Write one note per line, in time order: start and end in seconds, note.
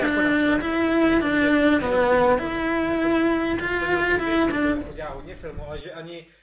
0.00 0.60 D4
0.61 1.21 E4
1.21 1.81 D4
1.81 2.38 B3
2.38 3.58 E4
3.60 4.19 F4
4.19 4.49 E4
4.50 4.80 D4